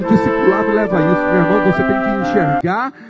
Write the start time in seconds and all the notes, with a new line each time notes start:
0.00 A3 E4 A4 C5
0.85 B3 D4 G4 D5
1.72 C4 E5
2.19 D4 F5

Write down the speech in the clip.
O discipulado leva a isso. Meu irmão, você tem que enxergar